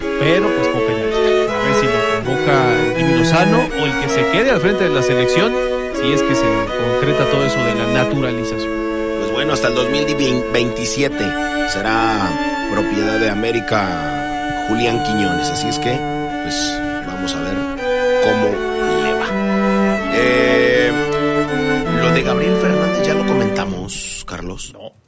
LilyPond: <<
  \new Staff \with { instrumentName = "violin" } { \time 4/4 \tempo 4 = 81 cis''4. dis''8 e''4 fis''4 | gis''4 fis''8 e''8 dis''2 | cis''4 dis''4 e''8 dis''8 cis''4~ | cis''2. fis''4 |
a''4. g''8 fis''2~ | fis''1 | g''4 fis''4 e''2 | fis''8 e''8 fis''8 e''8 d''2 | }
  \new Staff \with { instrumentName = "violin" } { \time 4/4 gis'4 a'4 b'8 cis''8 b'4~ | b'4 ais'4 b'2 | gis'8 ais'8 b'2 a'4~ | a'1~ |
a'1~ | a'1 | b'4 fis'4 b'4 a'4~ | a'2. g'4 | }
  \new Staff \with { instrumentName = "viola" } { \time 4/4 e'4. fis'8 gis'4 fis'4 | e'8 dis'8 cis'4 fis'2 | e'4 fis'4 e'2~ | e'2. d'4 |
e'8 d'8 e'4 d'2~ | d'1~ | d'2. cis'4 | d'4 c'8 b8 a4 b4 | }
  \new Staff \with { instrumentName = "cello" } { \time 4/4 cis'8 b8 a4 gis8 a8 dis4 | e4 ais4 b2 | cis'4 b8 a8 gis4 a4~ | a2. d'4 |
cis'2 d'2 | d2 d'4 cis'4 | b4 a4 g4 a4 | d4. e8 fis4 g4 | }
>>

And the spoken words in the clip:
pero pues Coca ya no está. A ver si lo convoca el Jimmy Lozano o el que se quede al frente de la selección, si es que se concreta todo eso de la naturalización. Pues bueno, hasta el 2027 será propiedad de América Julián Quiñones. Así es que, pues vamos a ver cómo le va. Eh, lo de Gabriel Fernández ya lo comentamos, Carlos. No.